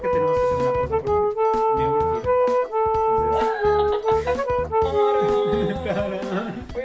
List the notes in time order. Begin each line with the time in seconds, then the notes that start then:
0.00 B4
0.89 A4
1.02 G#4
1.33 A4
2.23 B4
2.69 A4
3.57 G#4
4.01 A4
4.24 B4
4.35 C#5
4.44 B4
4.69 A4
4.89 G#4